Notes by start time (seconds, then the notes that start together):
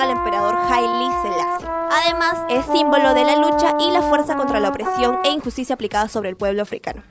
0.00 F4
1.61 E4
2.66 D4
4.26 C#4
4.84 F#4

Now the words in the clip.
al emperador Haile Selassie. Además, es símbolo de la lucha y la fuerza contra la opresión e injusticia aplicada sobre el pueblo africano.